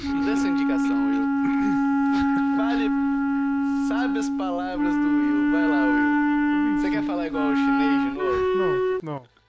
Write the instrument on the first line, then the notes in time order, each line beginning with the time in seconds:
clarinet
0.00 C#4
4.73 D4
7.29 C#4
8.15 F#4